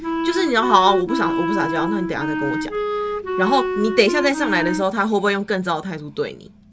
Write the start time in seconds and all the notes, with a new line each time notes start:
0.00 E4
0.57 F#4
1.04 E4
2.16 D#4
2.68 G#4
3.23 F#4
4.03 F4
4.30 D#4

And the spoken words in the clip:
就是你要好、啊，我不想我不撒娇，那你等一下再跟我讲。然后你等一下再上来的时候，他会不会用更糟的态度对你？